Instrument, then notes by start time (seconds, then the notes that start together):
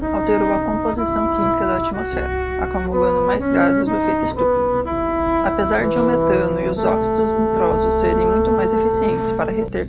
bassoon
0.00 D#4
0.96 E4
1.93 F#4
2.91 B3
3.38 C#4
3.85 D#4
4.35 B3
4.84 E4
5.79 E3
6.75 A3